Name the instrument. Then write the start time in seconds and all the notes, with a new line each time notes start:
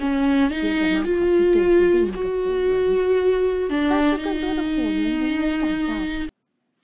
viola
0.00 C#4
0.50 D#4
1.04 F4
2.14 F#4
3.69 D4
4.17 D#4